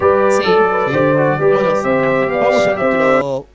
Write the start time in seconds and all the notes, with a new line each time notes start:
0.00 G3 G4 B4 D5
0.43 F#3 A4
0.71 B4
0.92 D3 G4 C5
1.17 F#4
1.39 G3 G4 B4
1.83 C4 C5 E5
2.28 B3 D5 F5
2.76 C4 C5 E5